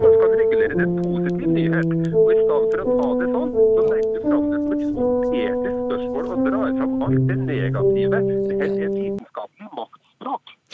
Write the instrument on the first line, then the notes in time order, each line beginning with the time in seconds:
tuba
0.00 A3
0.74 F3
1.41 E3
2.11 A3
2.84 B3
3.53 A3
4.23 D4
4.96 B3
6.35 C4
7.07 C3
7.78 G3